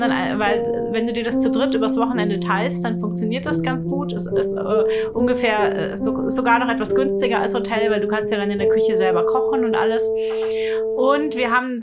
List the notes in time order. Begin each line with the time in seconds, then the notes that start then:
0.00 C4
0.45 A#3
1.30 C4
2.13 F3
3.47 E3
3.85 F3
4.30 G3
4.69 A3
5.17 B3
5.57 G3
5.99 C4
6.88 G3
7.72 G#3
8.58 A3